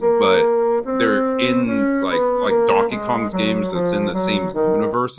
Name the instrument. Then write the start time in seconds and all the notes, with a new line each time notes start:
bassoon
0.00 A#3
0.84 C4
1.66 C#4
2.09 B3
2.48 A#3
2.89 G#3
3.31 F#3
3.72 F3
4.12 F#3
4.53 D#3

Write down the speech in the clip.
but they're in like like Donkey Kong's games that's in the same universe